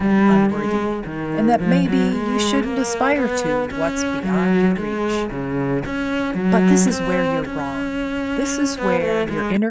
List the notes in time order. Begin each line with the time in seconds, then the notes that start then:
0.00 G3
0.50 G#3
1.05 D#3
1.59 F3
1.87 F#3
2.12 G#3
2.63 A#3
3.16 B3
3.70 C#4
4.22 F#3
4.76 G#3
5.30 C#3
5.85 C#4
6.34 F#3
6.90 C4
7.45 C#4
8.78 B3
9.01 A3
9.29 G#3